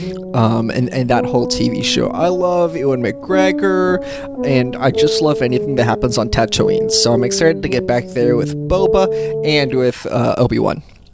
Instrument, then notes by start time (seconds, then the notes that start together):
tuba
0.00 F#3
1.09 B3
2.18 C#4
3.30 D4
3.87 C#4
4.36 B3
4.93 A3
5.47 G#3
6.57 A3
7.10 G3
7.66 F#3
8.18 D3
8.76 A3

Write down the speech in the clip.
Um, and, and that whole TV show. I love Ewan McGregor, and I just love anything that happens on Tatooine. So I'm excited to get back there with Boba and with uh, Obi Wan.